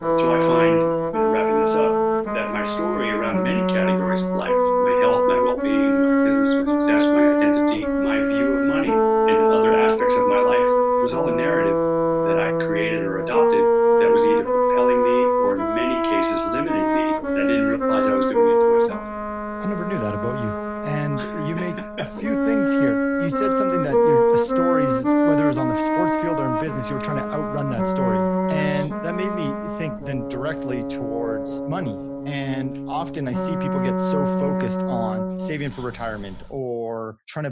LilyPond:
\new Staff \with { instrumentName = "bassoon" } { \time 4/4 \tempo 4 = 54 e4 a4 gis4 fis4 | b4 cis'4 d'4 cis'4 | a4 b4 e2 | ais4 b4 e'4 dis'8 cis'8 |
c'8 ais8 gis2. | cis'4 c'8 ais8 c'8 d'8 dis'4 | gis4 fis4 gis4 cis4~ | cis2 fis2 | }